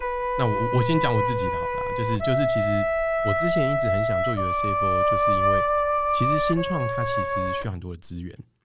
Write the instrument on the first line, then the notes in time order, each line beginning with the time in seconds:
flute
0.00 B4
2.19 E5
4.36 D5
6.55 C#5